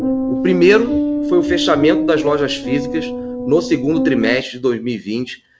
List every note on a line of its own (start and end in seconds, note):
0.00 0.86 C4
0.86 1.74 D4
1.77 2.19 D#4
2.19 2.64 C#4
2.64 3.93 B3
3.93 4.38 C4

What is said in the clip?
O primeiro foi o fechamento das lojas físicas no segundo trimestre de 2020